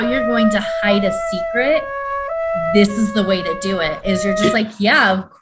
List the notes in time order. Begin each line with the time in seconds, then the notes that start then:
0.00 D#5
0.60 E5
1.73 C#5
2.28 E5
2.87 C#5
4.03 D#5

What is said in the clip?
you're going to hide a secret, this is the way to do it. Is you're just like, yeah, of